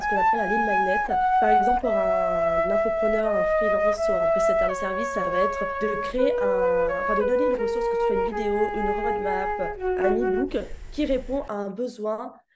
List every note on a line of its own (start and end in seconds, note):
0.00 0.16 G#5
0.16 0.34 A5
0.34 1.06 G#5
1.07 1.80 F#5
1.82 3.23 E5
3.23 3.95 D#5
3.96 4.68 E5
4.68 6.12 C#5
6.16 6.88 B4
6.88 7.20 C#5
7.20 7.56 B4
7.57 8.30 A#4
8.31 9.75 G#4
9.76 10.48 F#4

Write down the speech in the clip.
ce qu'on appelle un lead magnet. Par exemple, pour un, infopreneur, un freelance ou un prestataire de service, ça va être de créer un, enfin, de donner une ressource, que ce soit une vidéo, une roadmap, un e-book, qui répond à un besoin